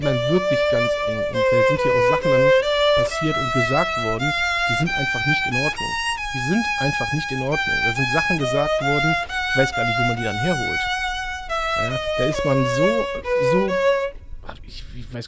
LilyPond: \new Staff \with { instrumentName = "violin" } { \time 4/4 \tempo 4 = 136 d''2. c''4 | b'4 c''4 d''4 e''4~ | e''4. f''4. g''4~ | g''8 gis''8 ais''4 gis''2~ |
gis''4 g''4 gis''4 dis''4 | f''4 fis''4 f''4 fis''4~ | fis''2 e''4 dis''4 | cis''2 b'4 cis''4 | }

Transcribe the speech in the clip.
meinem wirklich ganz engen Umfeld sind hier auch Sachen dann passiert und gesagt worden, die sind einfach nicht in Ordnung. Die sind einfach nicht in Ordnung. Da sind Sachen gesagt worden, ich weiß gar nicht, wo man die dann herholt. Ja, da ist man so, so, ich, ich weiß